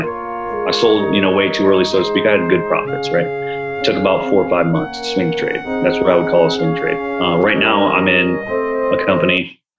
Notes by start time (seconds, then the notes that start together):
0.00 A#3 F4 A#4 C#5
0.50 G#3
0.96 G3 D#4
1.89 G#3 G#4 C5
2.83 C#3 C#4 F5
3.79 C#4
4.22 C4
4.69 A#3 A#4 F#5
5.64 C4 D#4 G#4
6.58 C#4 F5
7.51 G3 A#4 D#5
8.47 A3 C4 C5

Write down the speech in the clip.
it. I sold, you know, way too early, so to speak. I had good profits, right? Took about four or five months swing trade. That's what I would call a swing trade. Uh, right now, I'm in a company,